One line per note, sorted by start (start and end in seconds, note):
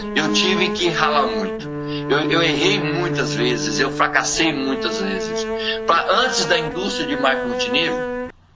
0.00 0.79 G#3
0.81 1.59 A3
1.59 4.34 D3
4.34 5.92 A3
5.95 6.71 A#3
6.71 8.29 B3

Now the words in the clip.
eu tive que ralar muito. Eu, eu, errei muitas vezes, eu fracassei muitas vezes. Pra, antes da indústria de marketing multinível,